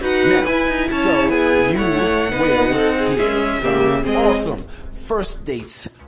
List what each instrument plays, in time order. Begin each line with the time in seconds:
0.00 cello D#4, viola F#4, violin B4 F#5
0.45 cello E4, viola E4, violin G#5
0.68 cello D#4
0.90 cello C#4, violin C#5 A5
1.28 cello B3, violin G#4 G#5
1.76 cello A3, violin C#5 F#5
2.30 cello B3, viola D#4, violin B4
2.71 cello C4, violin A4
2.98 violin G#4
3.17 viola G#3, cello C#4, violin E5
3.61 cello C#3, viola A#3, violin G4
4.03 cello G#3, viola C4, violin G#4 D#5